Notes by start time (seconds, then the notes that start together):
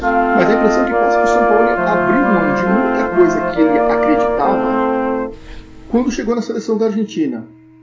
0.00 A3 C4 F4 F5
0.43 D#5
0.89 A#3 D5
1.75 F3 A3 C5
2.19 G3 A#3
2.64 A3 C4
3.10 F3 A3
3.53 A#3 D5
4.41 A3 C4 C5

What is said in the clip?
mas a impressão que passa é que o São Paulo abriu mão de muita coisa que ele acreditava quando chegou na seleção da Argentina.